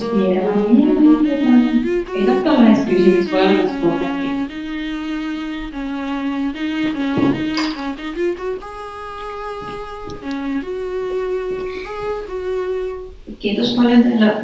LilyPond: \new Staff \with { instrumentName = "viola" } { \time 4/4 \tempo 4 = 147 ais4 gis4 fis8 ais8 dis'4~ | dis'8 f'8 fis'4 cis'4 f'4 | dis'4 cis'2 dis'4~ | dis'2 cis'2 |
dis'4 cis'4 dis'4 cis'8 dis'8 | f'8 fis'8 gis'2.~ | gis'4 cis'4 fis'2~ | fis'4 gis'4 fis'2 | }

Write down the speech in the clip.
vielä mieleen jotain? Ei tarvitse olla edes kysymys, voi olla myös kommentti. Kiitos paljon teille.